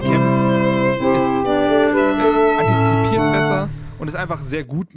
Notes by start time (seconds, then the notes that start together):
0.00 C3 G3 E4 C5
0.96 C4 E4 G4
1.44 B3 D4 D5
1.68 A3
1.91 G3 B4 E5
2.17 A3 A4
2.64 A2 C#4
3.13 D3 A3 F#5